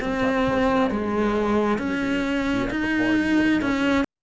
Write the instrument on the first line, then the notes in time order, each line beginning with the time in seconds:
cello
0.00 C4
0.90 G#3
1.78 C#4
2.70 D#4
3.61 C#4